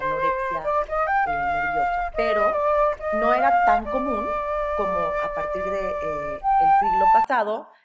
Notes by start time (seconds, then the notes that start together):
0.00 C5
0.63 D5
0.88 D#5
1.07 G5
1.26 F5
2.14 D#5
2.52 D5
2.99 D#5
3.38 F5
3.85 D5
6.41 G5
6.82 A5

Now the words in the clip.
anorexia eh, nerviosa, pero no era tan común como a partir del de, eh, siglo pasado,